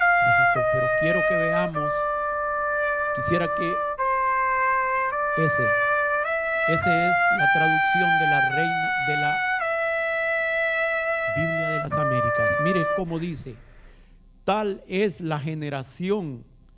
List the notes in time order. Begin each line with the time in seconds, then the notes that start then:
0.00 F5
0.55 D#5
1.73 D5
3.98 C5
5.11 D5
6.24 E5
6.81 F5
7.38 G5
8.50 F#5
9.60 E5
11.91 D5